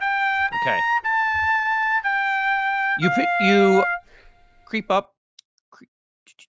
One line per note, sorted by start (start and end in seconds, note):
0.00 0.50 G5
0.51 1.01 A#5
1.03 2.03 A5
2.03 3.01 G5
3.01 4.02 F5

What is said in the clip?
Okay. You put you creep up.